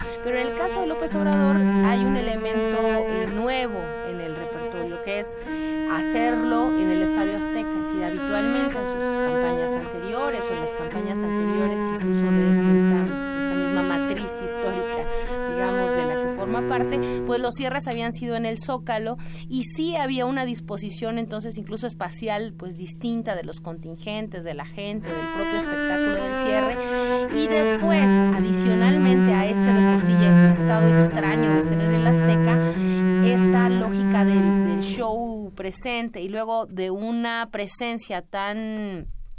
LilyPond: \new Staff \with { instrumentName = "cello" } { \time 4/4 \tempo 4 = 55 ais4 g4 a4 ais4~ | ais4 dis'2~ dis'8 cis'8 | b4 ais4 gis4 fis4 | cis'4 ais4 b4 b,4 |
e1~ | e2. e'8 d'8 | c'8 b8 a8 g8 fis4 g8 f8 | e8 dis8 e4 fis4 g4 | }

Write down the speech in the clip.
Pero en el caso de López Obrador hay un elemento eh, nuevo en el repertorio que es hacerlo en el Estadio Azteca, es decir, habitualmente en sus campañas anteriores o en las campañas anteriores incluso de, esta, de esta misma matriz histórica, digamos, de la que forma parte, pues los cierres habían sido en el Zócalo y sí había una disposición entonces incluso espacial pues distinta de los contingentes, de la gente, del propio espectáculo del cierre. Y después, adicionalmente a este de por sí estado extraño de ser en el Azteca, esta lógica del, del show presente y luego de una presencia tan